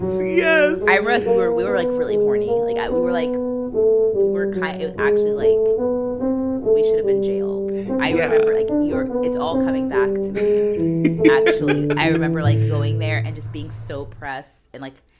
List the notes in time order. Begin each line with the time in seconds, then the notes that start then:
0.00 F#3
0.80 G#3
1.25 A#3
1.67 B3
2.07 G#3
2.47 A#3
2.89 B3
3.74 A3
4.14 G3
4.53 F#3
4.97 G#3
5.40 A3
5.77 B3
6.20 C4
6.63 A3
7.03 G3
7.88 C4
8.10 B3
8.28 A3
8.68 D4
8.91 C4
9.09 B3
9.52 C4
9.92 G3
10.34 G#3
10.76 E3
11.18 A3
11.58 D3
12.01 E3
12.43 A2